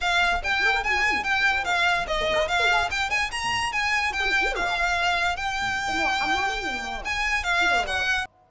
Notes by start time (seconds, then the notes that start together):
0.00 F5
0.43 G5
0.83 G#5
1.23 G5
1.64 F5
2.07 D#5
2.48 F5
2.90 G5
3.10 G#5
3.31 A#5
3.72 G#5
4.12 G5
4.55 F5
5.36 G5
7.04 G#5
7.43 F5
7.86 F#5